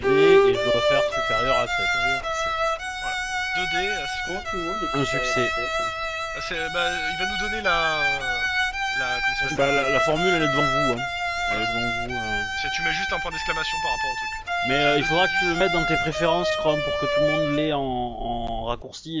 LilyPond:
\new Staff \with { instrumentName = "violin" } { \time 4/4 \tempo 4 = 108 g'4 d''4 e''4 f''4 | e''4 fis''2. | e''2.~ e''8. fis''16~ | fis''4.~ fis''16 g''4 fis''4 g''16~ |
g''4~ g''16 f''8 e''8 f''8 e''4 f''16~ | f''4.~ f''16 g''2~ g''16 | a''2 f''4 g''4 | f''4 dis''4 d''2 | }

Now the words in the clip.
c'est dé et je dois faire supérieur à 7. Supérieur à 7. 2 dés. euh, c'est- Comment tu montes Un supérieur succès. à 7 ah, c'est- bah, il va nous donner la. La. Comment ça s'appelle Bah, la, la formule elle est devant vous. Hein. Voilà. Elle est devant vous. euh. C'est- Tu mets juste un point d'exclamation par rapport au truc. Mais euh, il faudra que tu le mettes dans tes préférences Chrome pour que tout le monde l'ait en, en raccourci